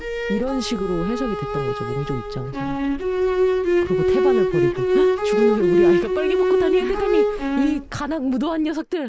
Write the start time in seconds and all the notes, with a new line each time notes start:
0.00 A#4
0.47 G#4
2.53 C#4
2.99 F#4
3.64 F4
3.86 F#4
4.51 F4
4.75 F#4
5.17 G#4
5.60 F4
6.05 F#4
6.93 G#4
7.38 C#4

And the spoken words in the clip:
이런 식으로 해석이 됐던 거죠. 몽족 입장에서는. 그리고 태반을 버리고 "헉, 죽은 후에 우리 아이가 빨개 벗고 다녀야 되다니 이 간악 무도한 녀석들